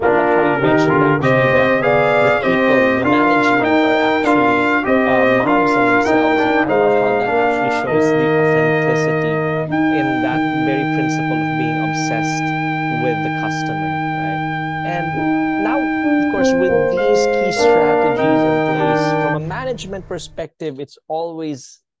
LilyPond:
<<
  \new Staff \with { instrumentName = "trumpet" } { \time 4/4 \tempo 4 = 99 ais'2 dis''4 f''4 | dis''4 f''4 g''4 f''4 | dis''4 f''4 g''4 f''4~ | f''4 dis''2. |
g''1~ | g''1~ | g''1 | f''2 g''2 | }
  \new Staff \with { instrumentName = "horn" } { \time 4/4 f'4 g'4 c''4 d''4 | c''4 ais'2. | c''4 ais'2 c''4 | ais'1~ |
ais'1~ | ais'1~ | ais'2. c''4~ | c''4 ais'2. | }
  \new Staff \with { instrumentName = "trombone" } { \time 4/4 d'4 dis'8 f'8 g'4 gis'4 | g'4 f'4 dis'4 f'4 | g'4 f'4 dis'8 d'8 dis'4 | d'4 ais2. |
dis'1~ | dis'1~ | dis'1~ | dis'4 d'4 dis'4 d'4 | }
  \new Staff \with { instrumentName = "tuba" } { \time 4/4 ais4 dis8 d8 c8 c'8 b4 | c'4 d'4 dis'4 d'4 | c'4 d'4 dis'4 gis4 | ais4 dis2. |
dis'4 dis2.~ | dis1~ | dis4 dis'4. d'8 c'8 ais8 | gis4 ais4 dis2 | }
>>